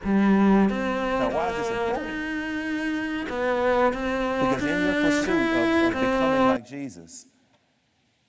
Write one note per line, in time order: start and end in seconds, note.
0.03 0.69 G3
0.69 1.31 C4
1.31 1.95 A#3
1.95 3.26 D#4
3.29 3.93 B3
3.93 4.59 C4
4.59 5.25 D4
5.26 5.92 E4
5.93 6.57 C4